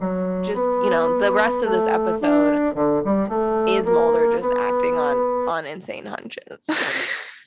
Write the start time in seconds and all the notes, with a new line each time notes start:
0.00 F#3
0.53 B3
1.63 A3
2.20 D4
2.74 D3
3.04 G3
3.28 A3
3.84 A#3
4.40 B3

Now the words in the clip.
just you know the rest of this episode is Mulder just acting on on insane hunches.